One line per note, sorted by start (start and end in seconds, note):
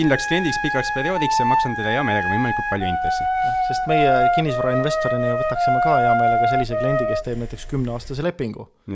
0.00 1.11 G#5
1.13 1.66 A5
1.66 2.77 G#5
2.78 3.87 F#5
3.87 4.42 F5
4.44 5.53 D#5
5.53 6.64 F5
6.68 7.23 D#5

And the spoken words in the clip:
kindlaks kliendiks pikaks perioodiks ja maksan teile hea meelega võimalikult palju intressi. sest meie kinnisvarainvestorina ju võtaksime ka hea meelega sellise kliendi, kes teeb näiteks kümneaastase lepingu.